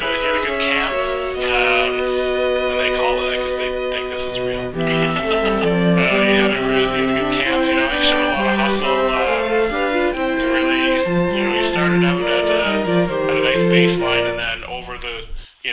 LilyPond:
<<
  \new Staff \with { instrumentName = "violin" } { \time 4/4 \tempo 4 = 133 e''2. dis''4~ | dis''1~ | dis''2~ dis''8 e''4.~ | e''8 d''2 e''4.~ |
e''8 g''2. e''8~ | e''8 f''2 g''4.~ | g''8 a''2~ a''8 d''4 | dis''8 d''8 c''2 d''4 | }
  \new Staff \with { instrumentName = "violin" } { \time 4/4 b'4 cis''2 b'4~ | b'1~ | b'2~ b'8 g'4 a'8~ | a'4. g'2~ g'8~ |
g'8 c''4 d''4 c''8 b'8 c''8~ | c''4. b'4 c''4.~ | c''2. ais'4~ | ais'2 a'4 ais'4 | }
  \new Staff \with { instrumentName = "viola" } { \time 4/4 gis'2 fis'2~ | fis'1~ | fis'2~ fis'8 b4 c'8~ | c'4. b4 c'4. |
d'8 e'4 d'4 g'4.~ | g'8 a'4 g'8 f'8 e'4.~ | e'8 f'2.~ f'8 | dis'8 f'8 g'4 f'2 | }
  \new Staff \with { instrumentName = "cello" } { \time 4/4 e'8 dis'8 cis'4 ais4 b4~ | b1~ | b4. b,4 e4 a8 | g8 f4 g4 c4.~ |
c8 c'4 b4 g4 c'8~ | c'8 a4 d'4 c'8 ais8 c'8~ | c'8 f8 g8 a8 f4 ais8 a8 | g8 f8 dis4 f4 ais,4 | }
>>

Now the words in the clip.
a you had a good camp, um, and they call it that because they think this is real. uh, you had a you had a good camp. You know, you showed a lot of hustle. Um, you really, you, you know, you started out at a at a nice baseline, and then over the, you